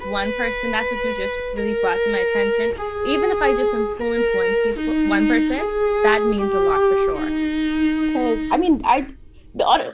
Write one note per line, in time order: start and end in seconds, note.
0.00 1.56 B4
1.56 2.76 A#4
2.77 3.97 G#4
4.00 4.76 A#4
4.76 5.56 D#4
5.57 6.37 G#4
6.38 7.14 G4
7.14 8.74 D#4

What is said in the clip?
one person, that's what you just really brought to my attention. Even if I just influence one people, one person, that means a lot for sure. Because I mean, I the-